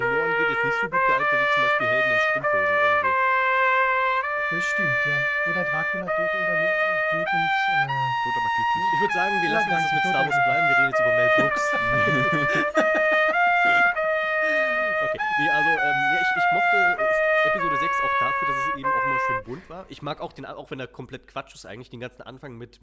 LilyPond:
\new Staff \with { instrumentName = "trumpet" } { \time 4/4 \tempo 4 = 99 ais'4. c''8 d''4 dis''4 | d''4 c''2 d''4~ | d''2 dis''2 | g''4 ais''2 gis''4 |
g''4 f''4 dis''4 d''4~ | d''4 dis''4 f''4 dis''4~ | dis''4 gis''4 fis''4 f''4 | dis''4 cis''2 c''4 | }